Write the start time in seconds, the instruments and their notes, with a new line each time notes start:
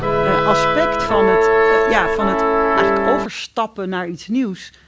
0.00 tuba G#3, trombone E4, oboe B4 E5
1.07 tuba A3, oboe A4 C#5
2.17 trombone C#4, oboe E4 A4
2.74 tuba G3